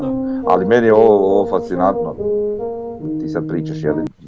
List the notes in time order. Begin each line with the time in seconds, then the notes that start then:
0.00 C4
0.42 A#3
0.87 G#3
1.28 A#3
1.74 C4
1.92 A#3
2.18 G#3
2.58 A#3
2.99 D#3
3.85 D#4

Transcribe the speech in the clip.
da. Ali meni je ovo, ovo fascinantno. Ti sad pričaš, je li,